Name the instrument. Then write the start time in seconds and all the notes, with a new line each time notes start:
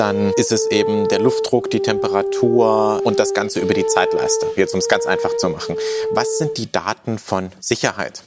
horn
0.00 A#4
0.48 A4
1.52 G4
3.54 A4
4.56 A#4
5.58 A4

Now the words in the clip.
Dann ist es eben der Luftdruck, die Temperatur und das Ganze über die Zeitleiste jetzt um es ganz einfach zu machen. Was sind die Daten von Sicherheit?